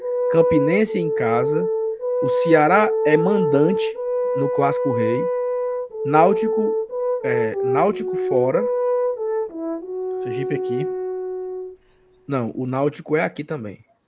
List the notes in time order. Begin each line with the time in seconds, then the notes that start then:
0.00 B4
0.85 A4
1.99 B4
2.64 A4
3.94 B4
5.90 A4
6.89 B4
7.20 A4
7.52 G4
7.86 F#4
8.51 B4
9.17 A4
9.50 E4
9.81 F#4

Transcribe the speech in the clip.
Campinense em casa, o Ceará é mandante no Clássico Rei, Náutico, é, Náutico fora. Sergipe aqui. Não, o Náutico é aqui também.